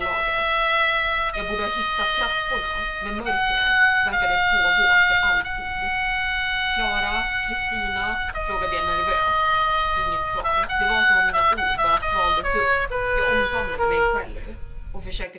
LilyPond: \new Staff \with { instrumentName = "oboe" } { \time 4/4 \tempo 4 = 135 e''2. dis''4~ | dis''2.~ dis''16 fis''8.~ | fis''4~ fis''16 f''2~ f''8.~ | f''16 fis''2.~ fis''8.~ |
fis''2~ fis''8. dis''4~ dis''16~ | dis''2.~ dis''8 e''8 | fis''4. e''8 fis''8 e''8 dis''4 | cis''4 b'2 ais'4 | }